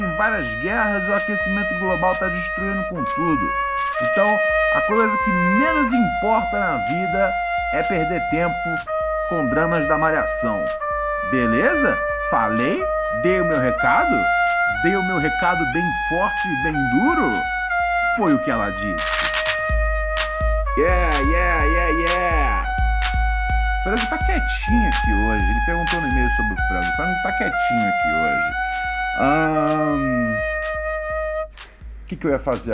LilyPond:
\new Staff \with { instrumentName = "trumpet" } { \time 4/4 \tempo 4 = 61 dis''2. cis''4 | dis''4 c''4 f''2~ | f''4 dis''2 d''4~ | d''4 dis''4 f''4 fis''4 |
gis''4 fis''4 f''8 dis''4.~ | dis''4 cis''2 fis''4~ | fis''4 gis''2 fis''4 | f''4 fis''4 dis''2 | }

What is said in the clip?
em várias guerras e o aquecimento global tá destruindo com tudo. Então, a coisa que menos importa na vida é perder tempo com dramas da malhação. Beleza? Falei? Dei o meu recado? Dei o meu recado bem forte e bem duro? Foi o que ela disse. Yeah, yeah, yeah, yeah. O frango tá quietinho aqui hoje. Ele perguntou no e-mail sobre o frango. O frango tá quietinho aqui hoje. O que, que eu ia fazer